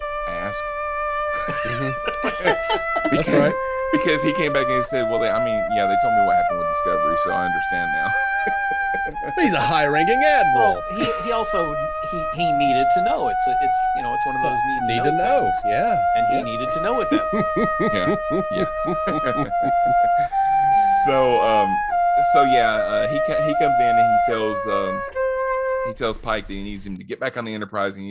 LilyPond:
\new Staff \with { instrumentName = "flute" } { \time 4/4 \tempo 4 = 74 d''2. e''4 | c''4. d''8 e''4 f''4 | d''4 g''2~ g''16 gis''8.~ | gis''16 g''4 dis''2 f''8.~ |
f''16 fis''4 gis''4 fis''4 f''8.~ | f''16 dis''2.~ dis''8. | f''4 g''4 gis''4 f''4 | dis''4 f''4 cis''4 c''4 | }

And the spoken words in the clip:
ask Mhm. because, right. because he came back and he said well they, i mean yeah they told me what happened with discovery so i understand now He's a high-ranking Well, admiral. he he also he he needed to know. It's a it's you know it's one of those need, need to know, to know. Yeah, and he yeah. needed to know at that point. yeah yeah so um so yeah uh, he he comes in and he tells um he tells pike that he needs him to get back on the enterprise and he